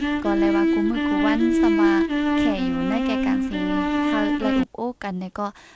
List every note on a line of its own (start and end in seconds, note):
0.00 0.23 D4
0.23 0.93 E4
0.94 1.39 D4
1.39 2.08 E4
2.08 2.55 D4
2.56 3.49 C4
3.52 4.41 D4
4.41 4.63 C4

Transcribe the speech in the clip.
ก่อนเลยว่ากูมือกูวันสมาแข่อยู่ในแก่กลางสีเฮาไลอุบโอ้กันเนี่ยก็